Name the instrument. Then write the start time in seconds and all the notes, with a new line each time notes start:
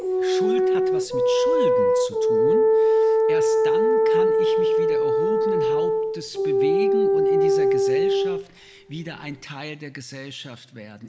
horn
0.00 F#4
1.10 B4
2.11 A4
6.34 G4